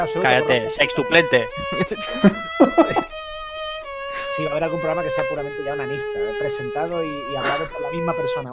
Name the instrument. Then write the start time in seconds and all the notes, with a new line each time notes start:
violin
0.00 A4
0.76 B4
1.50 C#5
1.94 D#5
2.32 E5
3.09 D#5
3.83 C#5
4.64 C5
5.36 G#4
6.92 C#5
7.70 B4